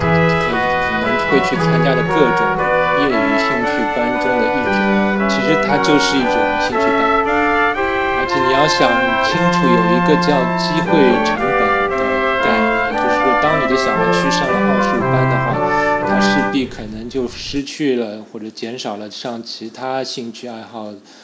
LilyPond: <<
  \new Staff \with { instrumentName = "trumpet" } { \time 4/4 \tempo 4 = 116 e''4 dis''4 e''4 cis''4~ | cis''4 d''4 e''4 fis''4~ | fis''4 g''8 fis''8 e''4 fis''4 | g''4 e''4 f''4 g''4 |
a''4 g''4 a''2~ | a''4 g''4 f''4 e''4 | f''4 g''8 f''8 e''4 d''4~ | d''4 c''4 d''4 b'4 | }
  \new Staff \with { instrumentName = "oboe" } { \time 4/4 b'1 | ais'4 b'4 a'2 | b'2. ais'4 | b'4 e''4 d''4 c''4~ |
c''1~ | c''4 b'8 cis''8 d''4 c''4~ | c''4 d''4. c''4. | b'4 g'4 a'4 g'4 | }
  \new Staff \with { instrumentName = "trombone" } { \time 4/4 gis'4 fis'4 e'8 fis'8 gis'4 | fis'2 e'4 d'4~ | d'2 cis'8 b8 cis'4 | d'4 a'2 g'4 |
f'4. e'8 f'2 | e'4 d'4 g'2 | e'4 d'4 e'8 g'8 a'8 d'8 | g'8 f'8 e'4 d'2 | }
  \new Staff \with { instrumentName = "double bass" } { \time 4/4 e4 b4 gis8 fis8 e4 | fis4 b4 cis'4 d'4 | b4 g2 fis4 | b4 cis'4 d'4 e'4 |
f'4 c'4 f2~ | f4 g8 a8 b4 c'4 | a4 b4 c'4 f4 | g4 c4 fis4 g4 | }
>>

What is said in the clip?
可以可能会去参加的各种业余兴趣班中的一种，其实它就是一种兴趣班。而且你要想清楚，有一个叫机会成本的概念，就是说，当你的小孩去上了奥数班的话，他势必可能就失去了或者减少了上其他兴趣爱好